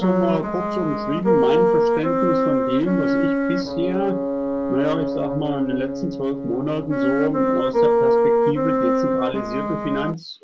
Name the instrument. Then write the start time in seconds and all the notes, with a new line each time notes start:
bassoon
0.00 F#3
0.41 G#3
1.23 A#3
2.02 C4
2.84 C#4
3.64 C#3
6.88 C#4
7.32 C4
7.72 A#3
8.54 C4
9.32 G#3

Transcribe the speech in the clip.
so mal kurz umschrieben mein Verständnis von dem, was ich bisher, naja, ich sag mal, in den letzten zwölf Monaten so aus der Perspektive dezentralisierte Finanz